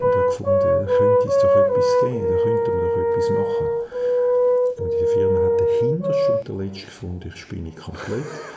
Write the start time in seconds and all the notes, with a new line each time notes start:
0.00 B4
0.43 C#5
0.86 B4
1.26 C#5
1.68 B4
2.11 A#4
3.91 B4
4.77 A#4
6.00 C#5